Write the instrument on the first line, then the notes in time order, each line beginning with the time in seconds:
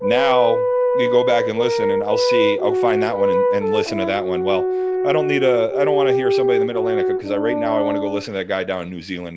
horn
0.00 B4
1.55 A#4
2.06 B4
2.58 F#4
3.09 B4
3.60 A4
3.87 E4
4.12 F#4
5.69 G4
6.71 F#4
7.24 D4